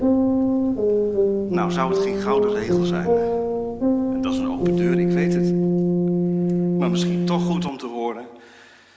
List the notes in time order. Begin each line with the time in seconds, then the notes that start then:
0.00 C4
0.76 G#3
1.13 G3
1.49 F3
1.88 G3
2.24 G#3
2.67 F3
3.05 A#3
3.80 C4
4.60 F3